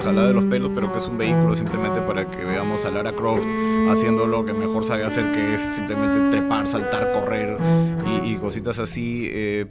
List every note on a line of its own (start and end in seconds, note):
0.00 0.82 G3
0.82 1.24 F#3
1.25 1.67 E3
1.69 2.51 F#3
2.51 3.36 G#3
3.37 5.06 A3
5.06 5.91 D4
5.91 6.75 C#4
6.80 7.59 B3
7.59 8.01 E3
8.02 8.45 F#3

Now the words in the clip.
jalada de los pelos, pero que es un vehículo simplemente para que veamos a Lara Croft haciendo lo que mejor sabe hacer, que es simplemente trepar, saltar, correr y, cositas así. Eh,